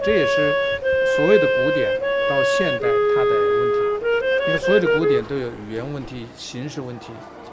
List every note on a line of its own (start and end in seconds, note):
0.00 0.80 C#5
0.81 2.00 C5
2.00 2.80 C#5
2.80 4.00 G#4
4.01 4.21 A#4
4.21 4.39 C5
4.39 4.59 C#5
4.61 4.81 C5
4.83 5.00 A#4
5.00 5.20 G#4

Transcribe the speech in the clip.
这也是所有的古典到现代它的问题。你看，所有的古典都有语言问题、形式问题，